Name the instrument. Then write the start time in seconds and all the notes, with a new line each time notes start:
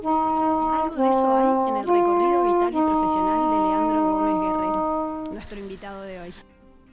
saxophone
0.00 D#4
0.94 C4
1.83 F4
2.69 D#4